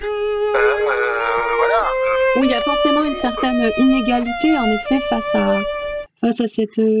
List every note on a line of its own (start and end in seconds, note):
0.01 1.19 G#4
1.19 1.80 A#4
1.83 2.41 C5
2.41 3.02 D5
3.03 4.24 D#5
4.25 4.85 F5
4.85 6.06 D5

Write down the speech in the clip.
voilà. Oui, il y a forcément une certaine inégalité, en effet, face à, face à cette